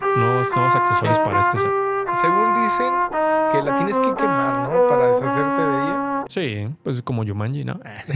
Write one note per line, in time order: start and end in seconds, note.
0.01 0.51 G4
0.51 1.03 F4
1.04 1.30 D#4
1.32 1.55 F4
1.55 2.07 G4
2.07 3.11 F4
3.12 3.65 D#4
3.65 3.90 C#4
3.90 4.16 C4
4.17 4.69 C#4
4.70 5.22 B3
5.22 6.26 C#4